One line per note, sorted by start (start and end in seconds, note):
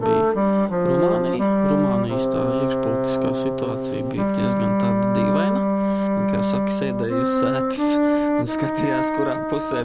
0.00 0.34 A3
0.34 0.68 G3
0.69 1.38 F3
1.38 2.07 G3
2.07 4.14 C3
4.16 7.08 G3
7.08 7.76 C4
7.76 8.45 D4
8.46 9.84 D#4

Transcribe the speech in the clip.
bija Rumānija. Rumānijas tā iekšpolitiskā situācija bija diezgan tāda dīvaina. Kā saka, sēdēja uz sēdes un skatījās, kurā pusē